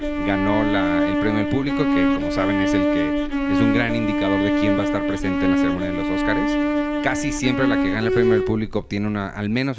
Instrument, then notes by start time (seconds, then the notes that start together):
viola
0.00 D4
1.67 C#4
2.19 D4
3.30 C#4
3.87 D4
5.22 C#4
5.78 D4
7.42 C#4
8.00 F#4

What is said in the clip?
ganó la- el premio del público, que como saben es el que es un gran indicador de quién va a estar presente en la ceremonia de los Óscares. Casi siempre la que gana el premio del público obtiene una, al menos